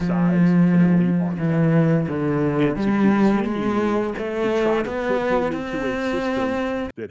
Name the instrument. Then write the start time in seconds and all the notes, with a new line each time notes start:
cello
0.00 F3
1.38 E3
2.08 D3
2.76 G3
3.44 G#3
4.18 A3
4.85 B3
5.52 C4